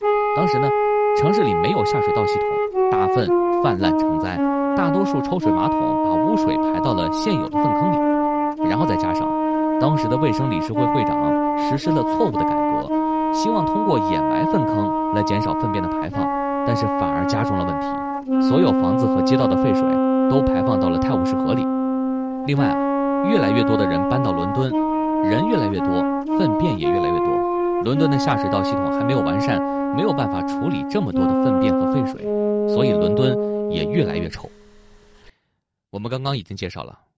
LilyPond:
\new Staff \with { instrumentName = "saxophone" } { \time 4/4 \tempo 4 = 56 gis'2~ gis'8 fis'8 f'8 dis'8 | cis'4 dis'2 d'4 | dis'2 d'4 dis'8 d'8 | dis'2. cis'4~ |
cis'4 c'2.~ | c'4 cis'2 dis'4 | cis'8 dis'8 f'4 cis'2~ | cis'4 c'4 gis2 | }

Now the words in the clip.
当时呢，城市里没有下水道系统，大粪泛滥成灾，大多数抽水马桶把污水排到了现有的粪坑里，然后再加上啊，当时的卫生理事会会长实施了错误的改革，希望通过掩埋粪坑来减少粪便的排放，但是反而加重了问题。所有房子和街道的废水都排放到了泰晤士河里。另外啊，越来越多的人搬到伦敦，人越来越多，粪便也越来越多。伦敦的下水道系统还没有完善，没有办法处理这么多的粪便和废水，所以伦敦也越来越臭。我们刚刚已经介绍了。